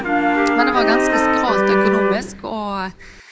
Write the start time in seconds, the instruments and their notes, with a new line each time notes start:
0.00 cello A#3, clarinet D4, trumpet F4 F5
0.36 trumpet G4
0.57 trumpet G#4
0.74 cello C4, clarinet D#4, trumpet G4 D#5
1.11 trumpet A4
1.46 cello G3, clarinet G4, trumpet B4 D5